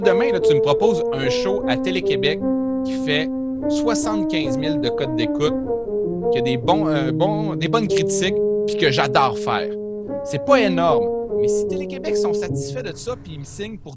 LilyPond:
\new Staff \with { instrumentName = "tuba" } { \time 4/4 \tempo 4 = 149 ais4 a4 ais4 b4 | c'4 g4 c'2~ | c'4 d'4 dis'4 c'8 d'8 | ais8 dis'8 d'8 c'8 ais8 gis8 f8 ais8~ |
ais8 dis2. g8~ | g8 gis2.~ gis8~ | gis4 cis'4 c'4 ais4 | gis4 fis4 gis4 cis4 | }